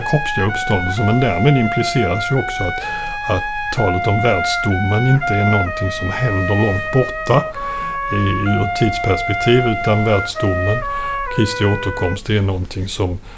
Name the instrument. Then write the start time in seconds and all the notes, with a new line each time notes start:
trumpet
0.00 G#5
0.48 F#5
0.96 F5
2.36 F#5
2.81 G#5
3.77 F5
4.70 F#5
5.20 F5
5.65 D#5
7.53 C#5
8.44 F5
10.34 D#5
10.81 C#5
11.26 B4